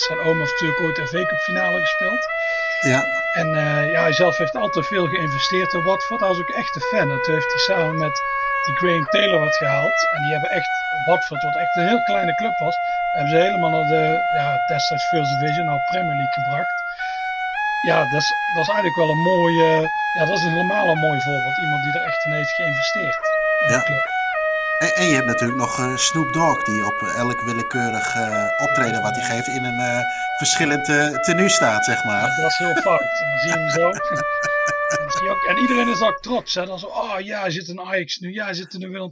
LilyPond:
\new Staff \with { instrumentName = "trumpet" } { \time 4/4 \tempo 4 = 53 b'4 dis''4 e''4 dis''4 | cis''2 b'4 cis''4 | dis''8 e''8 fis''4 f''2~ | f''2. fis''8 gis''8~ |
gis''8 ais''4 gis''4 fis''4 e''8~ | e''8 dis''8 e''16 fis''16 dis''4 cis''4.~ | cis''8 fis''8 e''8 fis''2 e''8 | fis''4 e''4 d''4 cis''4 | }